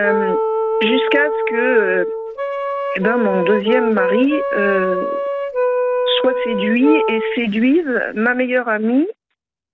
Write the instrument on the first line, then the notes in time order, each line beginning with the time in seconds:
saxophone
0.00 A4
2.35 C#5
2.99 B4
3.63 A4
3.94 B4
4.27 C#5
5.52 B4
6.78 A4